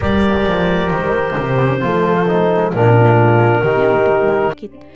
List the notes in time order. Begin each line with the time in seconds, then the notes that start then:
0.00 G3 G4 A#4 D5
0.46 F3
0.91 D#3 C5
1.37 C3
1.80 F3 F4 A4
2.27 D#4
2.73 A#2 D4 F4 A#4
3.61 D#3 D#4 G4